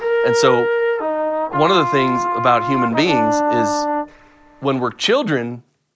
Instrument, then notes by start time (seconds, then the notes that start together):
trombone
0.00 A#4
1.00 D#4
1.52 F4
2.92 D#4
3.05 D4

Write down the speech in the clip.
And so one of the things about human beings is when we're children,